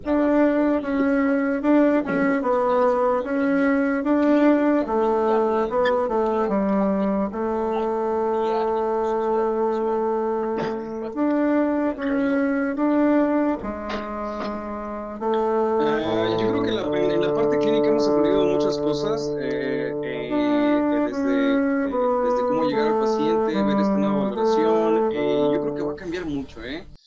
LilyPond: \new Staff \with { instrumentName = "bassoon" } { \time 4/4 \tempo 4 = 74 d'4 cis'4 d'8 cis'8 b4 | cis'4 d'4 a4 b8 a8 | g4 a2.~ | a4.~ a16 d'4 cis'4 d'16~ |
d'8. gis2 a4 a,16~ | a,8. d2.~ d16~ | d4 d'4 cis'4 b4 | a4 g4 a4 d4 | }